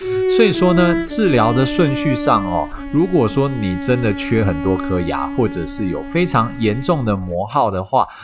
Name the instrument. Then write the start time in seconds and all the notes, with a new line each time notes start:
viola
0.00 F#4
0.53 E4
1.08 D4
2.77 C#4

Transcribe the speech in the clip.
所以说呢，治疗的顺序上哦，如果说你真的缺很多颗牙，或者是有非常严重的磨耗的话，